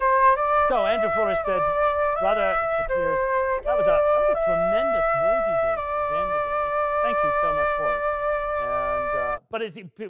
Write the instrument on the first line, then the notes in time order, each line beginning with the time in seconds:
flute
0.00 C5
0.35 D5
0.73 E5
1.44 D5
2.15 E5
2.88 C5
3.64 D5
4.34 E5
5.76 D5